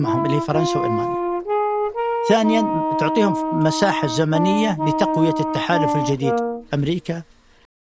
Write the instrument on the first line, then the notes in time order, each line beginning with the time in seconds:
saxophone
0.00 E4
0.47 F4
1.44 G#4
1.93 A#4
2.38 D#4
4.28 D4
4.75 D#4
5.68 D4
6.18 A#3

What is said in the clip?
معهم اللي هي فرنسا وألمانيا. ثانيا تعطيهم مساحة زمنية لتقوية التحالف الجديد أمريكا